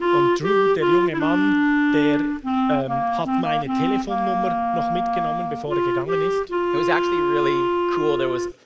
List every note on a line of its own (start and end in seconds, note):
0.00 0.40 F4
0.41 0.79 G4
0.79 1.09 F4
1.11 1.19 E4
1.19 2.40 D4
2.42 2.82 C4
2.86 3.24 A#3
3.24 3.42 C4
3.42 3.63 A#3
3.65 4.06 C4
4.06 5.67 A#3
5.67 6.05 F4
6.05 6.46 G4
6.49 8.51 F4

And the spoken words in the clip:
Und Drew, der junge Mann, der ähm, hat meine Telefonnummer noch mitgenommen, bevor er gegangen ist. It was actually really cool. There was